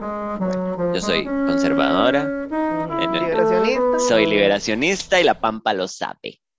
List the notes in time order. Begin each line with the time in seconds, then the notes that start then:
0.00 G#3
0.39 F#3
0.77 F3
1.01 G#3
1.23 C#4
2.50 D#4
2.88 E4
3.31 A3
3.72 B3
4.12 E3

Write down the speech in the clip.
Bueno, yo soy conservadora, En liberacionista. soy liberacionista y la pampa lo sabe.